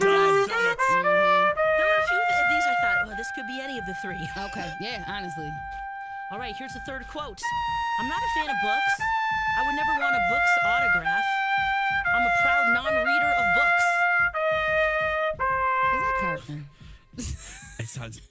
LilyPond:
\new Staff \with { instrumentName = "trumpet" } { \time 4/4 \tempo 4 = 117 g'4 ais'8 c''8 d''4 dis''4 | f''2 g''2~ | g''1~ | g''2~ g''8 ais''4.~ |
ais''8 g''4 a''2 f''8~ | f''4. g''2 f''8~ | f''4 dis''8 f''2~ f''8 | dis''2 c''2 | }